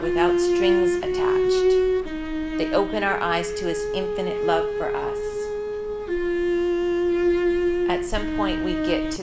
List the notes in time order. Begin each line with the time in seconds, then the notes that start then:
0.00 F4
1.01 F#4
2.05 D#4
3.05 G#4
6.07 F4
8.17 D#4